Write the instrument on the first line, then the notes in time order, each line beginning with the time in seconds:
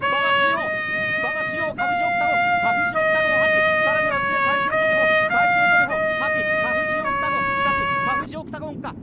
trumpet
0.01 C#5
0.56 D#5
1.77 F5
2.94 D#5
4.10 C#5
4.70 D#5
5.29 F5
5.89 D#5
7.03 C#5